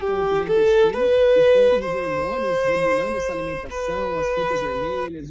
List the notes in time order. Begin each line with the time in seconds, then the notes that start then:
0.00 G4
0.47 A4
0.93 B4
1.81 C5
3.70 B4